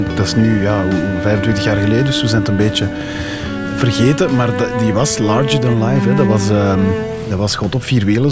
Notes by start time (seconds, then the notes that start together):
0.00 D4
3.46 C#4
4.21 B3
4.99 A3
5.76 G3
6.53 A3